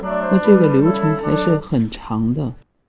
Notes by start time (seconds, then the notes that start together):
0.00 F#3 A3 D4 D5
0.21 C5
0.39 G3 B4
0.80 C#3 E4 A4
1.21 D3 F#3 D4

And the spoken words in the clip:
那这个流程还是很长的，